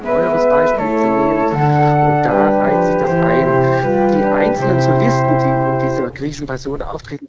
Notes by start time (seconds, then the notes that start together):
0.00 G#3 B3 B4 E5
0.77 A3 E4 A4 C#5
1.51 D3 D4 F#5
2.28 G3 G4 B4
2.65 F3
3.05 E3 E4 C5
3.44 C3
3.81 G3 F4 B4
4.19 D4
4.56 C3 E4 C5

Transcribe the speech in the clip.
ein neueres Beispiel zu nehmen. Und da reiht sich das ein. Die einzelnen Solisten, die in dieser griechischen Passion auftreten,